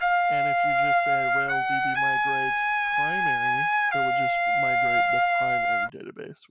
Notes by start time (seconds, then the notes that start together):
0.00 F5
1.48 F#5
1.95 G#5
3.91 F5